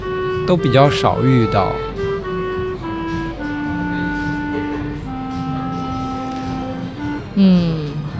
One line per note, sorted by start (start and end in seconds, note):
0.00 0.54 F#4
0.55 1.11 G4
1.12 1.94 A4
1.94 2.21 G4
2.21 2.76 F#4
2.79 3.35 E4
3.35 5.02 D4
5.03 6.96 C4
6.96 7.19 D4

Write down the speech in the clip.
都比较少遇到，嗯，